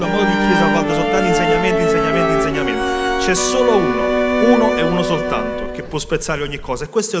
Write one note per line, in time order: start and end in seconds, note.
0.00 0.84 G3
0.00 1.67 D4
0.00 0.83 A#4
0.00 0.84 G5
0.83 2.50 A3
0.83 2.08 A4
0.83 1.70 F5
1.70 3.33 C#4
1.70 2.53 E5
2.10 2.51 G4
2.50 3.33 A#3
2.50 5.85 F#4
2.50 3.36 F#5
3.33 5.83 B3
3.33 5.84 B3
3.33 5.86 D5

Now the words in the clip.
da un modo di chiesa faldo soltanto insegnamenti, insegnamenti, insegnamenti. C'è solo uno, uno e uno soltanto che può spezzare ogni cosa e questo è